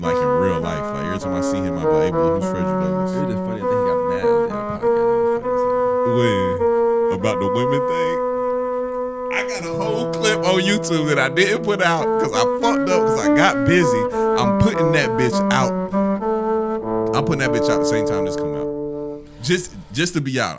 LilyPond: \new Staff \with { instrumentName = "bassoon" } { \time 4/4 \tempo 4 = 100 b4 gis4 cis4 dis8 e8 | fis2 b4 ais8 gis8 | ais4 b2 ais4 | b1 |
e1 | a8 b8 cis'8 a8 d'8 cis'8 b8 a8 | g8 e8 a8 g8 fis8 g8 a4 | a,4 d2. | }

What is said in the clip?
Like in real life, like every time I see him, I be like, "Hey, Blue, who's Frederick Douglass?" It was just funny. I think he got mad at the end of the podcast. That was funny as hell. when about the women thing. I got a whole clip on YouTube that I didn't put out because I fucked up because I got busy. I'm putting that bitch out. I'm putting that bitch out the same time this come out. Just just to be out.